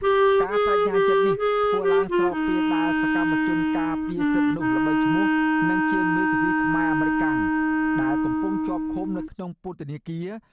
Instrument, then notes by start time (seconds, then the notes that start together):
clarinet
0.01 G4
0.48 G#4
0.90 G4
1.36 G#4
1.82 G4
2.09 F4
2.30 D#4
4.14 D4
4.56 D#4